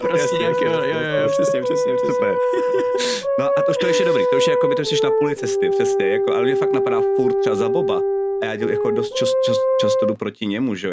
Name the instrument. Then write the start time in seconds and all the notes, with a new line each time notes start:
horn
0.00 B4
1.09 C#5
1.61 B4
3.22 C#5
3.75 B4
4.83 A4
5.36 G4
8.56 G#4
9.11 C5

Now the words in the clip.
prostě jasně, nějaký, jo, jo, jo, přesně, přesně, přesně. Super. No a to už to je ještě dobrý, to už je jako by to jsi na půli cesty, přesně, jako, ale mě fakt napadá furt třeba za Boba, a já jako dost čas, čas, často jdu proti němu, že jo.